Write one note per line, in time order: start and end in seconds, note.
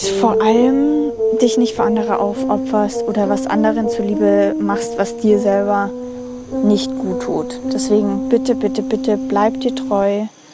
0.01 0.29 G3
0.29 0.59 A3
0.60 1.16 A#3
1.16 1.75 A3
1.76 2.35 A#3
2.35 2.92 C4
2.92 3.21 A#3
3.23 3.49 C4
3.49 3.78 D4
3.82 4.11 A#3
4.11 4.70 D#4
4.70 5.28 A#3
5.28 6.45 B3
6.51 7.08 C4
7.08 7.63 B3
7.63 9.98 C4